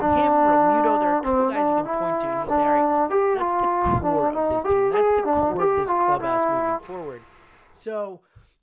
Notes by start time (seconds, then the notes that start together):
0.00 D4
1.22 C4
1.53 D4
1.84 E4
2.49 D4
3.09 G4
3.39 F4
4.02 D4
4.33 D#4
4.64 G4
4.93 G#4
5.24 D4
5.59 G4
5.87 F4
6.19 E4